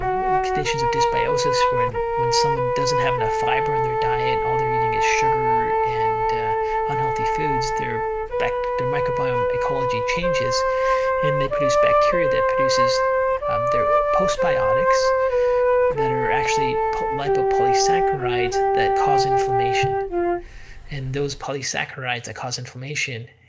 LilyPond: \new Staff \with { instrumentName = "flute" } { \time 4/4 \tempo 4 = 94 fis'4 ais'4 b'4 ais'4 | b'4 a'2.~ | a'1~ | a'4 b'2. |
c''2 d''4 c''4~ | c''4 d''4. c''4. | b'4 a'2 g'4~ | g'8 fis'8 g'2~ g'8 f'8 | }